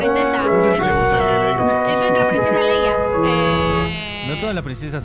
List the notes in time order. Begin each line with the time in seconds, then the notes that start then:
0.00 A#3 C#4 C#5 F#5
0.40 G#3 B4
0.46 E5
0.78 F#3 F#4 A#4 F#5
1.19 E5
1.56 B3 B4 D#5
2.36 G#3 G#4
3.11 E3 C#5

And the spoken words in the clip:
princesa. No sé si Es- le gusta que le digan. Es nuestra princesa Leia. Eh, No todas las princesas